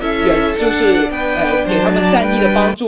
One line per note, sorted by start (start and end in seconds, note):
0.00 0.55 C#4
0.00 0.55 E4
0.00 1.10 A4
0.00 0.55 E5
0.57 2.74 D4
0.57 1.10 D4
0.57 1.10 F#5
1.10 1.64 B3
1.10 1.65 B4
1.10 1.65 G5
1.65 2.20 F#3
1.65 1.92 C5
1.65 2.22 A5
1.93 2.20 D5
2.20 2.74 G3
2.20 2.74 B4
2.20 2.74 G5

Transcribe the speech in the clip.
原就是呃给他们善意的帮助。